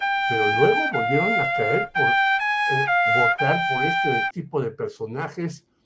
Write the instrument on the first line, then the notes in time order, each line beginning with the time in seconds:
trumpet
0.00 G5
0.93 F5
1.94 G5
2.39 G#5
2.87 F5
3.38 G5